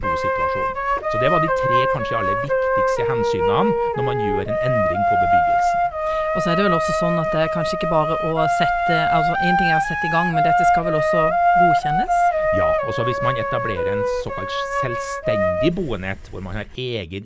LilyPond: \new Staff \with { instrumentName = "flute" } { \time 4/4 \tempo 4 = 122 c''4. cis''8 dis''4 c''4 | cis''4 c''4 ais'2 | gis'4 dis''4 f''2 | dis''1~ |
dis''4 f''2 g''4 | gis''4 f''4 dis''4 f''4 | fis''8 f''8 dis''4 cis''2 | b'4 cis''2 dis''4 | }